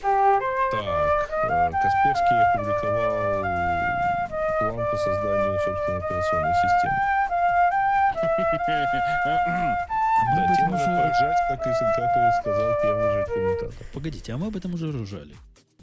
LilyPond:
\new Staff \with { instrumentName = "flute" } { \time 4/4 \tempo 4 = 140 g'4 c''4 d''4 dis''8 f''8 | g''4 f''4 d''2 | f''2 dis''4 d''4~ | d''2 dis''4 f''4 |
g''4 f''4 g''4 e''4 | f''2. a''4 | g''4 f''2 e''4 | f''4 d''2 ais'4 | }